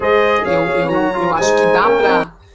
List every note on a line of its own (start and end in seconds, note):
0.00 0.42 G#3
0.00 0.88 G#4
0.00 0.45 C5
0.00 0.44 D#5
0.44 0.88 C#4
0.44 1.36 C#5
0.44 0.89 F5
0.88 1.34 F#3
0.88 1.13 F#4
0.88 1.34 A#5
1.13 1.36 F4
1.36 1.83 G#3
1.36 1.83 D#4
1.36 1.81 C5
1.36 1.81 G#5
1.81 2.06 A#3
1.81 2.04 C#4
1.81 2.23 A#4
1.81 2.23 G5
2.04 2.23 C4
2.04 2.23 D#4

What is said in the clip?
eu, eu, eu acho que dá para.